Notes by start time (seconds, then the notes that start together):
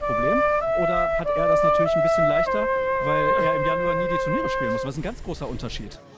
0.00 D5
0.60 E5
1.24 D5
1.85 E5
2.45 C5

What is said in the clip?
Problem? Oder hat er das natürlich ein bisschen leichter, weil er im Januar nie die Turniere spielen muss? Was ist ein ganz großer Unterschied.